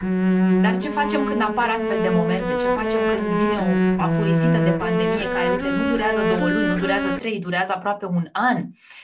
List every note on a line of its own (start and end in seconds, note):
0.01 0.80 F#3
0.80 1.60 G#3
1.62 2.39 A3
2.39 2.79 B3
2.79 3.18 A3
3.18 3.58 G#3
3.59 3.99 F#3
4.00 4.80 E3
4.80 5.20 A3
5.21 5.60 B3
5.60 5.99 C#4
5.99 6.38 A3
6.38 6.78 D4
6.80 7.19 C#4